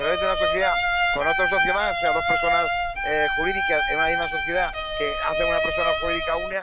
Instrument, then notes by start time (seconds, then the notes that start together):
violin
0.00 D#5
0.60 F5
1.20 G5
1.79 F5
2.95 G5
4.73 D#5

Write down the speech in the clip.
través de la sociedad con otro socio más, o sea, dos personas eh, jurídicas en una misma sociedad que hacen una persona jurídica